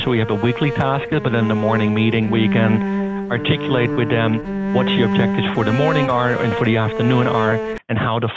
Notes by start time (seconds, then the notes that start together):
0.01 A#3
1.11 G#3
2.25 G3
3.33 D3
4.44 G3
5.55 C4
6.10 A#3
6.65 A3